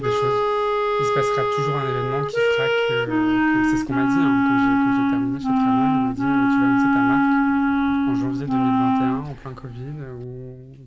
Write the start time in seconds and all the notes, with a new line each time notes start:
0.00 G#4
2.33 A#4
3.07 D#4
3.87 C#4
5.40 C4
6.15 C#4
8.45 C4